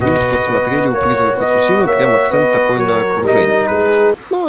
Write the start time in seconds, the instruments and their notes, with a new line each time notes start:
0.00 tuba B2, trombone F#4, horn B4, trumpet D#5
0.46 tuba B3
0.91 tuba A#3, horn C#5, trumpet C#5
1.35 tuba B3, horn B4, trumpet D#5
1.85 tuba A#3, horn C#5, trumpet E5
2.30 tuba B3, horn B4, trumpet D#5
2.76 tuba F#3, horn A#4, trumpet C#5
3.22 tuba G3, trombone D#4, trumpet D#5
3.66 tuba G#3, horn G#4, trumpet B4